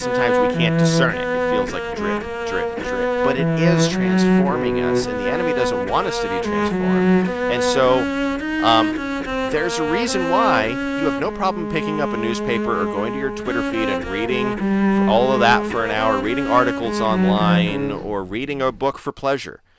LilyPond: \new Staff \with { instrumentName = "cello" } { \time 4/4 \tempo 4 = 107 b4 e4 b4 ais8 gis8 | ais4 b4 e4 fis4 | b,4 b4. ais4 gis8 | fis4 b4 cis'4 dis'4 |
cis'8 c'8 ais4 c'4 cis'4 | gis1 | cis'8 c'8 ais8 gis8 g4 gis4 | ais8 c'8 cis'4 gis8 fis8 f8 cis8 | }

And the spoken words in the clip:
Sometimes we can't discern it. It feels like drip, drip, drip. But it is transforming us, and the enemy doesn't want us to be transformed. And so um, there's a reason why you have no problem picking up a newspaper or going to your Twitter feed and reading all of that for an hour, reading articles online, or reading a book for pleasure.